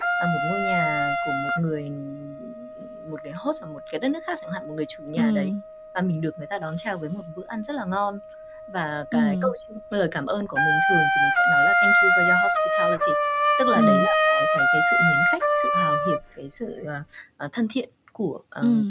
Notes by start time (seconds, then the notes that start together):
0.00 F5
1.62 D#5
10.55 G5
11.36 F5
12.55 D#5
13.00 D5
13.80 D#5
14.58 F5
15.40 D5